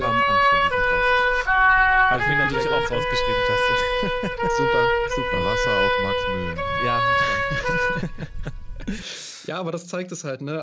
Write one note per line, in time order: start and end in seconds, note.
0.00 0.71 C#5
0.71 1.44 B4
1.45 2.18 F#4
2.18 2.52 G#4
2.52 2.88 A#4
2.91 4.37 B4
4.37 5.10 A#4
5.10 6.56 B4
6.56 7.63 C#5
7.63 8.00 B4